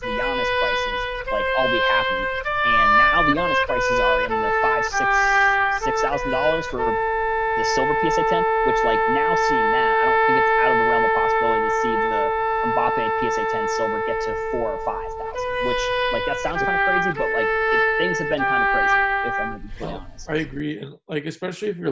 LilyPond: \new Staff \with { instrumentName = "oboe" } { \time 4/4 \tempo 4 = 98 b'2 c''2 | d''4. c''8 b'4 a'4 | g'4. a'8 b'4 a'4~ | a'1~ |
a'1~ | a'1~ | a'4 b'2 g'4 | a'2 g'2 | }